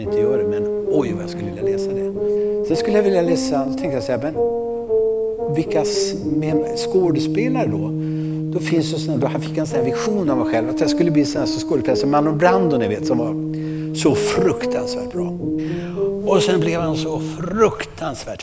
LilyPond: \new Staff \with { instrumentName = "tuba" } { \time 4/4 \tempo 4 = 111 gis4. g8 f4 g4 | gis4 ais4 c'4 cis'4 | ais4 a4 ais8 gis8 g8 dis8 | ais4 dis2.~ |
dis2 ais4 dis'4 | d'4 dis'4 gis4 ais4 | dis2 gis8 ais8 b4 | f8 dis8 f8 g8 gis4 dis4 | }